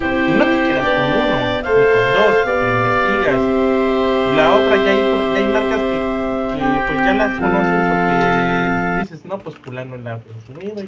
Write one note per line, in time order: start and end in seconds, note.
0.00 0.83 C4
0.00 0.80 E4
0.00 1.63 G4
0.00 0.83 C5
0.80 1.65 B3
0.80 1.62 D4
0.80 1.62 D5
1.62 2.44 A3
1.62 2.44 A4
1.62 2.46 C5
1.62 3.26 F5
2.44 3.26 B3
2.44 6.55 G4
2.44 3.28 D5
3.26 7.37 C4
3.26 6.57 C5
3.26 6.58 E5
6.57 9.04 C4
6.57 7.40 G4
6.57 7.40 G5
7.39 9.03 F3
7.39 9.04 A4
7.39 9.04 F5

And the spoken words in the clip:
Y no te quedas con uno, ni con dos, le investigas. Y la otra, ya hay, ya hay marcas que que pues ya las conoces o que dices, no, pues fulano la ha consumido y